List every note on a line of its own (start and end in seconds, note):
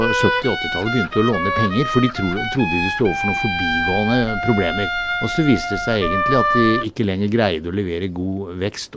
0.00 0.42 B4
0.42 0.85 F#5
0.85 1.06 F5
1.11 1.32 D#5
1.32 1.69 C#5
1.69 2.12 D#5
2.14 2.35 F5
2.35 2.57 F#5
2.58 3.01 G#5
3.04 4.26 G5
4.26 5.98 F5
6.00 6.85 D5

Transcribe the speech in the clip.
70- 80-tallet begynte å låne penger, for de tro, trodde de sto overfor noen forbigående problemer. Og så viste det seg egentlig at de ikke lenger greide å levere god vekst